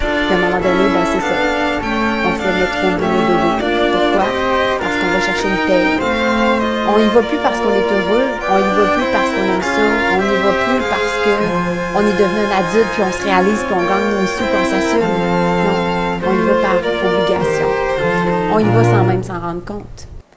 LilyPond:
<<
  \new Staff \with { instrumentName = "violin" } { \time 4/4 \tempo 4 = 100 d''4 e''4 f''4 g''4 | f''4 e''4 d''4 dis''4 | f''4 g''4 f''4 dis''4 | d''2 g''2 |
f''4 e''4 f''4 gis''4~ | gis''2. g''4~ | g''4 f''2 c''4 | d''4 c''2 ais'4 | }
  \new Staff \with { instrumentName = "flute" } { \time 4/4 a'1~ | a'4 g'4 f'4 c''4 | ais'2 c''2 | ais'2 d''4 c''8 ais'8 |
gis'8 ais'8 c''2.~ | c''2 cis''2 | c''8 ais'8 a'2 c''4 | ais'2 a'4 f'4 | }
  \new Staff \with { instrumentName = "cello" } { \time 4/4 f'4 e'4 d'4 cis'4 | d'4 cis'4 d'4 g'4 | f'4 dis'4 c'4 f'4~ | f'2~ f'8 d'8 e'4 |
f'4 g'4 gis'4 f'4~ | f'1 | e'4 c'2 f'4~ | f'4 g'4 f'8 dis'8 d'4 | }
  \new Staff \with { instrumentName = "double bass" } { \time 4/4 d'4 cis'4 b4 a4 | d'4 a4 ais4 c'4 | d'4 dis'4 a2 | ais2 b4 c'4 |
cis'4 c'4 gis4 f4 | f'4 dis'4 cis'8 c'8 ais4 | c'4 f2 a4 | ais4 dis4 f4 ais,4 | }
>>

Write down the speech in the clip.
Puis à un moment donné, ben c'est ça. On fait métro, boulot, dodo. Pourquoi? Parce qu'on va chercher une paye. On y va plus parce qu'on est heureux, on y va plus parce qu'on aime ça, on y va plus parce que on est devenu un adulte puis on se réalise puis on gagne nos sous puis on s'assume. Non, on y va par obligation. On y va sans même s'en rendre compte.